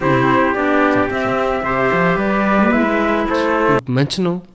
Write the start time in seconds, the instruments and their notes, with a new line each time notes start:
0.00 cello C4, clarinet E4, trumpet G4, flute C5
0.54 cello B3, clarinet D4, flute D5
1.08 clarinet C4, cello C4, flute E5
1.63 cello C3, clarinet G4, trumpet C5
1.92 cello F3
2.15 cello G3, trumpet B4, flute D5
2.71 cello G#3, clarinet E4, flute E5
3.28 cello A3, trumpet A4, flute C5